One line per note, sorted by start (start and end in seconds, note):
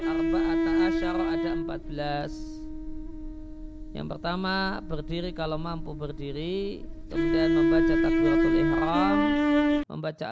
0.00 1.77 E4
1.77 7.14 D#4
7.14 8.93 E4
8.93 9.82 D4